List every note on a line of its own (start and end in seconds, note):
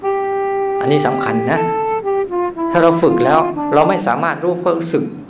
0.01 1.52 G4
1.52 2.01 A4
2.01 2.26 G4
2.26 2.52 F4
2.52 3.03 E4
3.04 3.53 F4
3.53 4.03 D4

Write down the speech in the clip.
อันนี้สำคัญนะถ้าเราฝึกแล้วเราไม่สามารถรู้เพิ่สึก